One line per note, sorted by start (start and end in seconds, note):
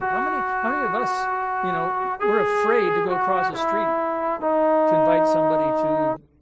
0.01 2.20 F#4
2.20 3.08 G#4
3.09 3.53 F#4
3.53 4.41 E4
4.41 6.17 D#4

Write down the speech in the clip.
How many, how many of us, you know, we're afraid to go across the street to invite somebody to